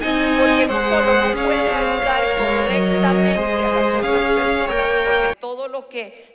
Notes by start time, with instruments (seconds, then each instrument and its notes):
0.00 cello C4, viola D#4, violin D#5 G#5
0.67 cello G#3, viola G#4, violin C5 F#5
1.33 cello C#4, violin C#5 F5
1.68 cello C4
2.03 cello A#3, viola A#4
2.38 cello G#3
2.68 cello F#3, violin D#5
3.35 cello G#3, viola G#4, violin C5
4.01 cello C#4, violin C#5 F5
4.68 cello A#3, viola A#4, violin G5